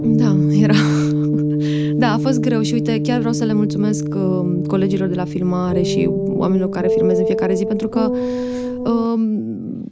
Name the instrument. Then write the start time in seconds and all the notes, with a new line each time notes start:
tuba
0.00 D3
5.69 G3
6.79 A3
7.93 B3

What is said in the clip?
Da, era. da, a fost greu și uite, chiar vreau să le mulțumesc uh, colegilor de la filmare și oamenilor care filmez în fiecare zi, pentru că uh,